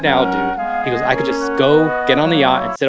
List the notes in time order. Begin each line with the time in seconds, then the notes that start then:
0.00 F#3 C#4 A#4 F#5
0.56 G#3 B3 G#4 F5
0.83 D#5
1.10 A#3 C#4 C#5
1.39 F#4
1.64 B3 D#5
1.70 B3
2.21 F#3 A#3 C#5
2.51 E4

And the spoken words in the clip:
now, dude. He goes, I could just go get on the yacht and sit